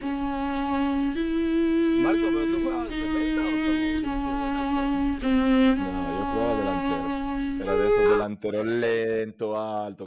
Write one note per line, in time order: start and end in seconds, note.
0.01 1.15 C#4
1.15 2.88 E4
2.90 4.03 D#4
4.03 5.18 C#4
5.22 5.76 C4
5.76 7.63 C#4
7.65 8.23 G#4